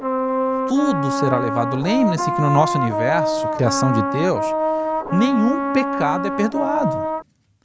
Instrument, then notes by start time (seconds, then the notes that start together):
trombone
0.00 C4
0.72 C#4
1.84 D#4
2.17 F4
2.89 D#4
3.63 C#4
4.33 D#4
5.07 C#4
6.52 D#4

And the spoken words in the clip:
Tudo será levado. Lembre-se que no nosso universo, criação de Deus, nenhum pecado é perdoado.